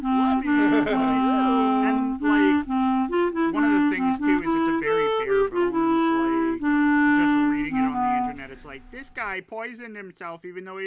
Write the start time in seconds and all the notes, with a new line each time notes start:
0.00 C4
0.43 D4
0.88 C4
2.19 D4
2.66 C4
3.09 F4
3.32 E4
3.52 D4
3.95 C4
4.18 D4
4.41 E4
4.83 A4
5.26 G4
5.52 F4
5.70 E4
6.59 D4
7.68 C4
7.89 B3